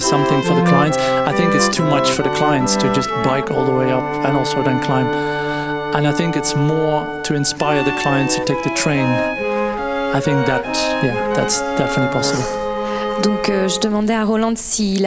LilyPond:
<<
  \new Staff \with { instrumentName = "oboe" } { \time 4/4 \tempo 4 = 138 c''4. d''8 e''4 d''4 | e''4 fis''4 e''2 | fis''1~ | fis''1~ |
fis''4. a''2 gis''8~ | gis''2~ gis''8 f''4 fis''8~ | fis''8 gis''4. fis''8 f''4.~ | f''8 dis''2.~ dis''8 | }
  \new Staff \with { instrumentName = "horn" } { \time 4/4 g'4 a'8 b'8 c''4 b'4 | c''4 fis'4 b'4 a'4~ | a'1~ | a'1~ |
a'4. d''4 c''8 b'4 | cis''8 dis''4 c''4 cis''4.~ | cis''8 dis''4 c''4 cis''4.~ | cis''8 c''2.~ c''8 | }
  \new Staff \with { instrumentName = "saxophone" } { \time 4/4 e'4 f'4 g'4. f'8 | e'4 d'2 cis'4 | d'1~ | d'1~ |
d'4. fis'2 e'8~ | e'8 dis'4 gis'2 ais'8~ | ais'8 dis'4 gis'2~ gis'8~ | gis'1 | }
  \new Staff \with { instrumentName = "cello" } { \time 4/4 c'4 f4 c4 g4 | c4 d4 g4 a4 | d1~ | d1~ |
d4. d'4 dis'4 e'8~ | e'8 c'4 gis4 cis'4 ais8~ | ais8 c'4 gis4 cis'4 cis8~ | cis8 gis2.~ gis8 | }
>>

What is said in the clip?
something for the clients. I think it's too much for the clients to just bike all the way up and also then climb. And I think it's more to inspire the clients to take the train. I think that, yeah, that's definitely possible. Donc, euh, je demandais à Roland s'il